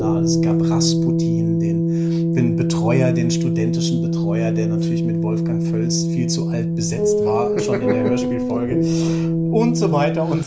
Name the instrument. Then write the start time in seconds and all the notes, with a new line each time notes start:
tuba
0.00 E3
6.95 G#3
7.81 B3
8.70 E3